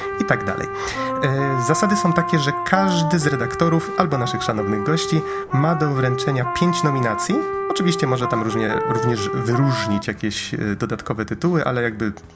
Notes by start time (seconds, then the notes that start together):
0.00 G4
0.93 C4
1.37 F4
2.72 D4
3.20 G4
4.10 F#4
4.55 G4
5.50 F#4
5.94 G4
6.43 F4
7.29 G4
8.22 F4
8.49 G4
8.69 A4
9.15 G4
9.51 F4
9.59 E4